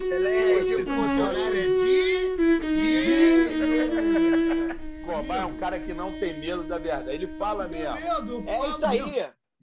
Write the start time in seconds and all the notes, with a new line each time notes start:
0.00 F#4
0.86 C#4
1.31 F#4
2.38 E4
2.61 D#4
3.05 E4
3.49 D#4
3.90 E4
4.76 D#4